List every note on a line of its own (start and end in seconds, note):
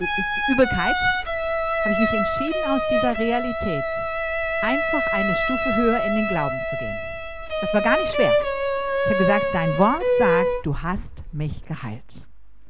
0.00 0.62 G#5
0.62 1.24 F#5
1.25 2.50 E5
2.50 3.12 D#5
3.14 7.49 E5
7.49 8.12 D#5
8.13 8.43 D5
8.43 9.99 C#5
10.00 10.62 B4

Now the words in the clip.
Übelkeit, habe ich mich entschieden, aus dieser Realität einfach eine Stufe höher in den Glauben zu gehen. Das war gar nicht schwer. Ich habe gesagt, dein Wort sagt, du hast mich geheilt.